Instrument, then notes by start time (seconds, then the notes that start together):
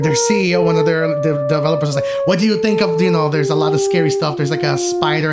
horn
0.00 A#4
0.50 A4
0.98 D5
1.90 C#5
2.39 A4
3.31 G4
4.28 F4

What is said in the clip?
their CEO, one of their, their developers, was like, "What do you think of you know?" There's a lot of scary stuff. There's like a spider